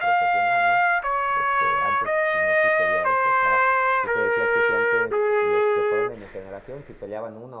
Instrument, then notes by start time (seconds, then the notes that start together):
trumpet
0.00 F5
1.03 C#5
2.05 D#5
3.04 C5
4.07 A#4
5.11 G#4